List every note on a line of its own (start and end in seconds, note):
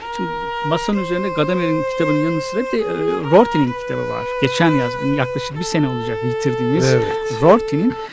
0.00 0.92 A#4
0.93 2.77 C5
2.77 3.23 G#4
3.23 3.67 A#4
3.67 5.51 B4
5.55 8.08 A4